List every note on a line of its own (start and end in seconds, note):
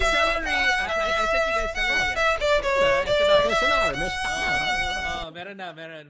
0.00 0.42 E5
0.45 0.88 F#5
0.88 1.74 E5
1.74 2.15 F#5
2.15 2.37 E5
2.40 2.62 D5
2.62 3.05 C#5
3.06 3.49 D5
3.49 3.92 E5
3.93 5.24 F#5